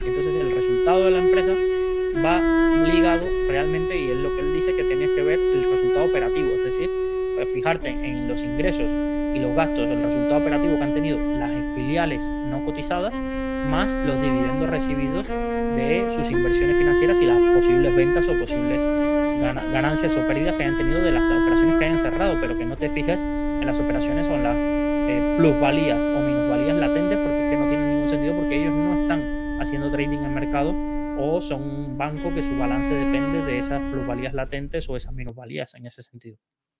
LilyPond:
\new Staff \with { instrumentName = "viola" } { \time 4/4 \tempo 4 = 56 fis'2 e'4 fis'4~ | fis'2.~ fis'16 d'8.~ | d'1~ | d'16 c'2 ais4 f'8.~ |
f'4~ f'16 d'4 dis'4 e'8.~ | e'4~ e'16 d'2~ d'8.~ | d'1~ | d'2 cis'2 | }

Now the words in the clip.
Y entonces el resultado de la empresa va ligado realmente y es lo que él dice que tenías que ver el resultado operativo, es decir, pues, fijarte en los ingresos y los gastos, el resultado operativo que han tenido las filiales no cotizadas más los dividendos recibidos de sus inversiones financieras y las posibles ventas o posibles ganancias o pérdidas que hayan tenido de las operaciones que hayan cerrado, pero que no te fijes en las operaciones o en las eh, plusvalías o minusvalías latentes, porque es que no tienen ningún sentido porque ellos no están haciendo trading en mercado o son un banco que su balance depende de esas plusvalías latentes o esas minusvalías en ese sentido.